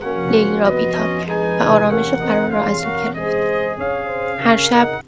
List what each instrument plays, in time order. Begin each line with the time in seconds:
0.00 tuba A#3, trombone C#4, horn F#4, trumpet F#5
0.64 trombone B3, tuba B3, trumpet D#5
0.95 trombone C#4
1.25 tuba G#3, trombone D#4, horn B4, trumpet G#5
1.86 tuba A#3, trombone C#4, horn A#4, trumpet F#5
2.19 tuba C4, trombone D#4
2.51 tuba C#4, trombone F4, horn G#4, trumpet F5
2.83 trombone F#4, horn A#4
3.14 tuba G#3, trombone G#4, horn C5, trumpet D#5
3.77 tuba C#4, horn C#5, trumpet F5
4.05 horn C5
4.38 tuba C#3, trombone C#4, horn A#4
4.71 trombone D#4, trumpet F#5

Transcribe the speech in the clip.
لیلی را بیتاب کرد و آرامش و قرار را از او گرفت. هر شب